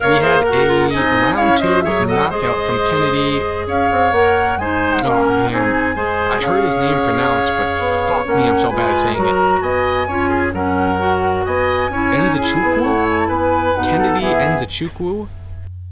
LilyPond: <<
  \new Staff \with { instrumentName = "flute" } { \time 4/4 \tempo 4 = 131 f''4 fis''4 gis''4 f''8 dis''8 | e''8 fis''8 dis''2. | f''4 fis''4 gis''8. fis''16 f''8 fis''8 | gis''2 f''2~ |
f''2 fis''4 gis''4 | ais''4 gis''2 fis''4~ | fis''4 gis''2. | fis''8 gis''16 a''16 gis''4 fis''4 e''4 | }
  \new Staff \with { instrumentName = "oboe" } { \time 4/4 cis''8 c''8 ais'4 dis''4 cis''8 c''8 | cis''8 dis''8 c''2. | cis''2 c''4 ais'4 | gis'4 c''4 cis''2~ |
cis''2. b'4 | ais'4 dis''4 cis''8 gis'8 ais'4~ | ais'4 dis''4 cis''4 gis'4 | cis''4 b'4. a'8 gis'4 | }
  \new Staff \with { instrumentName = "clarinet" } { \time 4/4 ais'8 gis'8 fis'8 f'8 dis'4 e'8 fis'8 | gis'8 a'8 gis'2.~ | gis'4 ais'4 dis'4 cis'4 | dis'4 gis'2.~ |
gis'2 cis'4 f'4 | fis'2 f'4 cis'4 | fis'2 e'8 dis'8 e'4~ | e'2 dis'4 b4 | }
  \new Staff \with { instrumentName = "bassoon" } { \time 4/4 ais2 c'4 cis'4 | fis4 gis2. | cis'8 c'8 ais4 gis4 ais4 | c'4 gis4 cis'2~ |
cis'4 b4 ais4 gis4 | fis4 b4 cis'4 fis4~ | fis4 b4 cis'4. b8 | a4 b4 b,4 e4 | }
>>